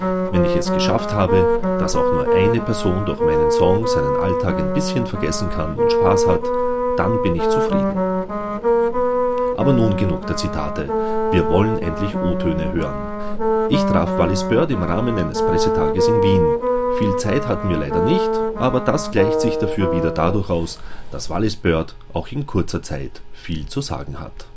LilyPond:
\new Staff \with { instrumentName = "bassoon" } { \time 4/4 \tempo 4 = 94 fis8 f8 fis8 gis8 ais8 fis8 b8 ais8 | gis4 ais4 b4 fis4 | gis4 ais4 b4. a8 | g8 fis8 gis8 ais8 b4 fis4 |
gis4 a4. gis8 fis4 | gis4 a8 g8 fis4 gis4 | a4 ais4 b4 gis4 | a4 gis4 dis4 e4 | }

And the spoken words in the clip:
wenn ich es geschafft habe, dass auch nur eine Person durch meinen Song seinen Alltag ein bisschen vergessen kann und Spaß hat, dann bin ich zufrieden. Aber nun genug der Zitate. Wir wollen endlich O-Töne hören. Ich traf Wallis Bird im Rahmen eines Pressetages in Wien. Viel Zeit hatten wir leider nicht, aber das gleicht sich dafür wieder dadurch aus, dass Wallis Bird auch in kurzer Zeit viel zu sagen hat.